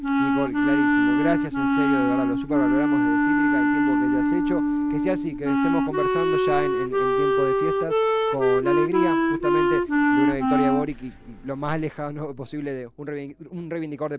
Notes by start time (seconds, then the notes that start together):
0.00 C#4
0.51 D4
1.50 C#4
2.47 D4
5.41 C#4
5.90 F#4
6.90 G4
7.87 A4
8.37 G4
8.62 F4
8.90 E4
9.39 F4
9.86 D4
10.36 C4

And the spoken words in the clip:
Nicole, clarísimo. Gracias, en serio, de verdad, lo super valoramos desde Cítrica, el tiempo que te has hecho. Que sea así, que estemos conversando ya en, tiempo de fiestas con la alegría, justamente, de una victoria de Boric y, lo más alejado posible de un, un reivindicador de